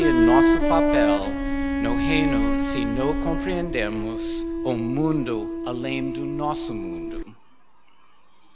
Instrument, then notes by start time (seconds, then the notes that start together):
viola
0.00 E4
0.60 D4
1.23 C#4
3.63 E4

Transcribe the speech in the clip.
em nosso papel no reino se não compreendemos o mundo além do nosso mundo.